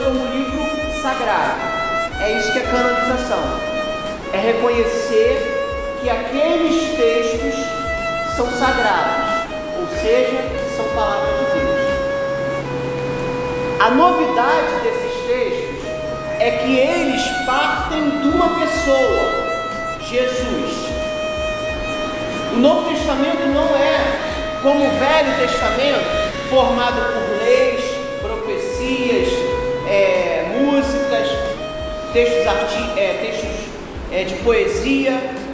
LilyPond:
\new Staff \with { instrumentName = "violin" } { \time 4/4 \tempo 4 = 57 dis''4. e''8 fis''8 e''8 dis''4 | cis''2 dis''4 e''4 | fis''8 e''8 dis''4 cis''2 | b'2. dis''4 |
fis''4 e''2 dis''4~ | dis''2 cis''4 dis''4 | e''8 dis''8 cis''2 b'4~ | b'4 cis''4 dis''2 | }